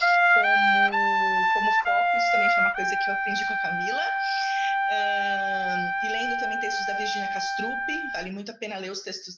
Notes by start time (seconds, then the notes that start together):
0.00 F5
0.43 G5
0.91 A5
1.85 F5
2.74 G5